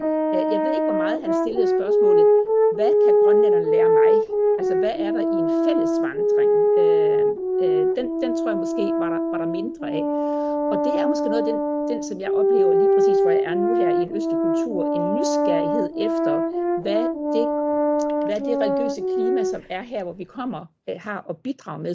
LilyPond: \new Staff \with { instrumentName = "horn" } { \time 4/4 \tempo 4 = 98 dis'2 e'8 fis'8 gis'4 | a'8 gis'4. a'4 gis'8 fis'8 | e'2 gis'2 | fis'4 e'2. |
d'1 | g'2 f'4 e'4 | d'2 e'4 f'8 e'8 | d'2 cis'4 fis'4 | }